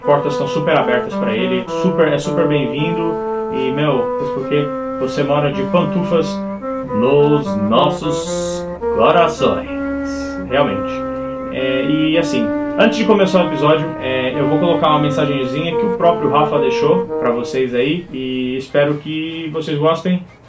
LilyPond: \new Staff \with { instrumentName = "bassoon" } { \time 4/4 \tempo 4 = 109 b4. a8 g8 fis8 e4 | d4 a2 b4 | c'2 g2 | c'8 b8 a8 g8 f8 e8 f4 |
ais4 c'8 cis'4. c'4~ | c'4 cis'4 d'2 | dis'2 d'4 c'4~ | c'8 ais8 a4 ais4 dis4 | }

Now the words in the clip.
Portas estão super abertas para ele, super é super bem-vindo e meu, porque você mora de pantufas nos nossos corações, realmente. É, e assim, antes de começar o episódio, é, eu vou colocar uma mensagenzinha que o próprio Rafa deixou para vocês aí e espero que vocês gostem.